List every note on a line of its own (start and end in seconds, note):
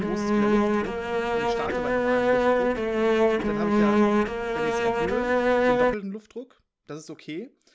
0.00 0.85 G#3
0.85 1.69 A#3
1.71 2.75 B3
2.75 3.39 A3
3.42 4.26 G#3
4.26 5.09 A#3
5.09 5.93 B3